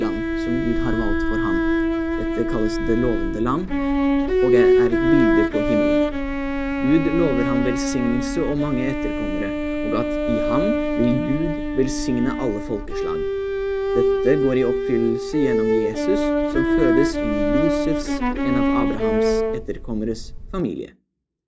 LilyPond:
\new Staff \with { instrumentName = "viola" } { \time 4/4 \tempo 4 = 98 e'1~ | e'2 cis'4 fis'4 | e'4 d'4 cis'2~ | cis'2 d'2~ |
d'1~ | d'4 g'2.~ | g'4 a'4 d'4 e'4 | d'4. cis'16 b16 cis'4 a4 | }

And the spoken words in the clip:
land som Gud har valgt for ham. Dette kalles det lovende land, og er et bilde på himmelen. Gud lover ham velsignelse og mange etterkommere, og at i ham vil Gud velsigne alle folkeslag. Dette går i oppfyllelse gjennom Jesus, som fødes inn i Josefs, en av Abrahams etterkommeres, familie.